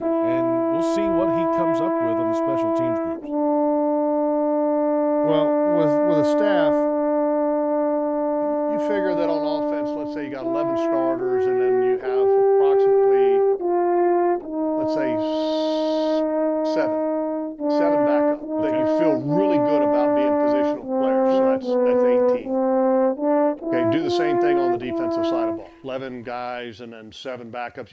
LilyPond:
\new Staff \with { instrumentName = "horn" } { \time 4/4 \tempo 4 = 75 e'1 | d'1~ | d'1~ | d'4 e'4 fis'4 g'4~ |
g'4 f'4 dis'2~ | dis'2 d'4 dis'4 | d'2 c'4 b4 | c'4 d'8 e'8 f'4 e'4 | }